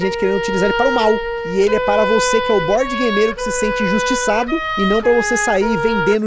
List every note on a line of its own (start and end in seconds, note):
0.00 1.67 A#4
1.67 2.78 B4
2.78 3.34 C#5
3.36 4.47 B4
4.47 5.02 D#5
5.02 5.58 G#4
5.60 6.16 A#4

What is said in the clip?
gente querendo utilizar ele para o mal. E ele é para você que é o board gameiro que se sente injustiçado e não para você sair vendendo